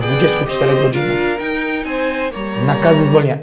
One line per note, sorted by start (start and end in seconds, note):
0.00 0.47 B3
0.00 0.43 G#4
0.00 0.46 D5
0.00 0.45 G5
0.43 0.93 C4
0.43 0.89 G4
0.43 0.92 C5
0.43 0.91 D#5
0.91 1.39 D4
0.91 1.37 F4
0.91 1.85 A#4
0.91 1.38 F5
1.38 2.30 D#4
1.38 1.84 D#4
1.38 1.84 G5
1.84 2.31 C4
1.84 2.32 C5
1.84 2.30 G#5
2.30 3.22 G3
2.30 3.22 A#3
2.30 3.22 C#5
2.30 3.22 A#5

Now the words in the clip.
24 godzinach. Nakazy zwolnienia.